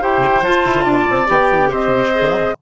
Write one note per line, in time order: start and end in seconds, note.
0.00 0.44 E4
0.00 0.42 G4
0.00 0.84 C5
0.00 0.44 G5
0.44 1.26 F4
0.44 0.64 F4
0.44 1.28 A5
0.64 0.85 E4
0.84 1.06 D4
0.84 1.69 D5
1.10 1.28 C4
1.26 1.70 B3
1.26 2.10 G4
1.26 1.72 G5
1.70 2.54 C4
1.70 2.54 C5
1.70 2.54 D#5
2.13 2.54 G#4